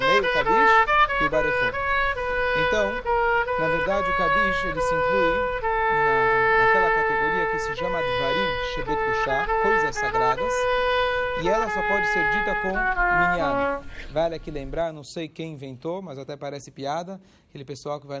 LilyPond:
\new Staff \with { instrumentName = "oboe" } { \time 4/4 \tempo 4 = 139 c''8 b'8 a'4 d''8 cis''8 b'4 | cis''4 b'2 ais'4 | b'4 cis''2 b'4~ | b'4 a'2.~ |
a'2 b'2~ | b'8 a'4 gis'8 a'4 gis'8 a'8 | b'2~ b'8 a'8 gis'4~ | gis'4. fis'8 f'4 cis'4 | }